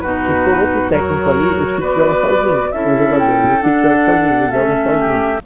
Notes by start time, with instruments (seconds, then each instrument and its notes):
0.00 bassoon B2, clarinet D#4, oboe F#4, flute B4
0.92 bassoon F#3, clarinet F#4, oboe A#4, flute C#5
1.79 bassoon B3, oboe B4, flute D5
2.71 bassoon C#4, clarinet E4, oboe A4, flute E5
3.18 flute G5
3.61 clarinet D4, bassoon D4, flute F#5
4.48 bassoon A3, clarinet C#4, flute E5
4.99 oboe G4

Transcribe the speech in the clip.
se for outro técnico ali, o City joga sozinho com os jogadores. O City joga sozinho, eles jogam sozinhos,